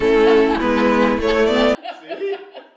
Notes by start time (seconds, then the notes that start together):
0.00 A3 C#4 E4 A4
0.59 G#3 B3 B4
1.17 A3 C#5
1.46 B3 D5